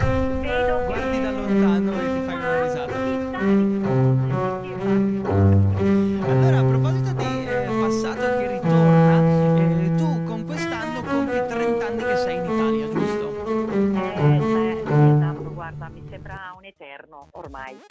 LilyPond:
\new Staff \with { instrumentName = "double bass" } { \time 4/4 \tempo 4 = 125 c'4 b4 c'4 g4 | c'4 b4 c'4 g4 | c4 fis4 g4 g,4 | g4 c2 c'8 b8 |
a4 b4 e2~ | e2 e'8 dis'8 cis'8 b8 | ais4 b4 a4 gis4 | a8 g8 fis8 d8 a4 d4 | }